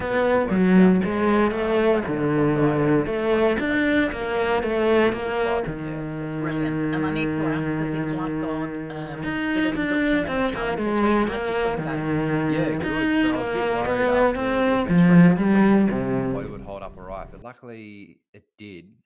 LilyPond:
\new Staff \with { instrumentName = "cello" } { \time 4/4 \tempo 4 = 117 b4 fis4 gis4 a4 | d2 a4 d'4 | ais4 a4 ais4 dis4~ | dis1~ |
dis2 dis'4 d'4 | c'8 ais8 gis4 ais4 dis4~ | dis4 dis'4 ais4 b4 | c'4 f4 g4 c4 | }